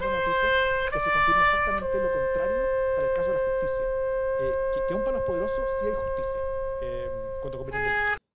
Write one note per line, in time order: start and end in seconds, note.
0.00 0.90 C5
0.90 1.81 D5
1.81 7.71 C5
7.71 8.17 G#4